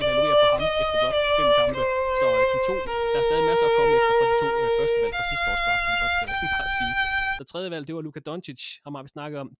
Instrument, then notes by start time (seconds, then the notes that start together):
violin
0.00 D5
0.59 D#5
1.12 D5
1.73 C5
2.86 A#4
5.12 F5
6.26 G5